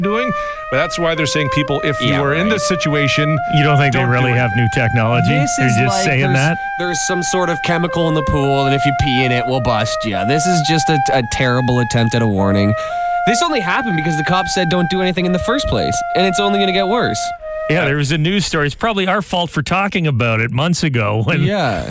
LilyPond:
\new Staff \with { instrumentName = "flute" } { \time 4/4 \tempo 4 = 107 d''4 dis''4 c''4 dis''4 | d''4 dis''4 f''4 g''4~ | g''4 f''2 g''4~ | g''2 c''4 f''4 |
g''8 f''8 dis''4 f''4 g''4 | gis''2 dis''4 f''4 | g''2. dis''4 | f''2. dis''4 | }